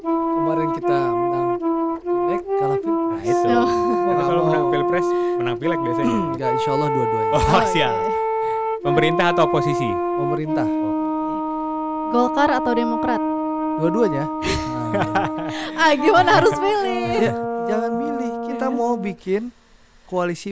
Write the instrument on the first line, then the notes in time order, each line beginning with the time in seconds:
saxophone
0.00 E4
0.79 F4
1.57 E4
2.01 F4
2.43 G4
2.80 E4
3.20 F4
5.58 E4
6.40 A4
8.79 F4
10.40 D#4
15.94 D4
16.77 A#3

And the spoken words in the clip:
kemarin kita menang Pileg kalah Pilpres. Nah itu. Oh. Tapi kalau mau. menang pilpres menang pileg biasanya. Enggak, insya Allah dua-duanya. Oh, Oh, siap. oke. Pemerintah atau oposisi? Pemerintah, Oke. Oke. Golkar atau Demokrat? dua-duanya. Ah, gimana harus pilih? ya, jangan milih. Kita mau bikin koalisi